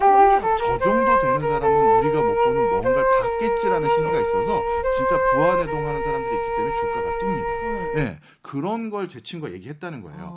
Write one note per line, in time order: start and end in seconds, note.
0.00 0.40 G4
0.42 0.58 A4
0.58 0.79 A#4
0.79 1.39 C5
1.41 1.61 A#4
1.61 2.01 A4
2.01 2.82 A#4
2.84 3.22 C5
3.22 4.83 A#4
4.83 5.63 C5
5.65 8.05 A#4